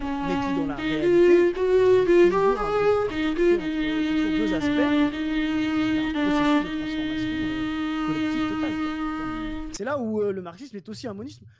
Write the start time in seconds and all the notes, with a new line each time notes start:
0.00 C#4
0.78 D#4
1.01 F4
1.55 F#4
2.06 F4
2.30 G4
2.56 G#4
3.10 D#4
3.36 F4
3.59 D#4
4.60 D4
5.12 D#4
6.14 D4
6.64 D#4